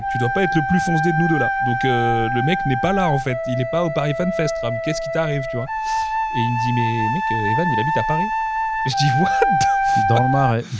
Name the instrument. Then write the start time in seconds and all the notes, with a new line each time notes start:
flute
0.00 G5
3.24 E5
5.66 A5
8.90 G5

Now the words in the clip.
tu dois pas être le plus foncé de nous deux là. Donc euh, le mec n'est pas là en fait. Il est pas au Paris Fan Fest, Ram. Qu'est-ce qui t'arrive, tu vois? Et il me dit, mais mec, euh, Evan, il habite à Paris. Je dis, what the Dans le marais.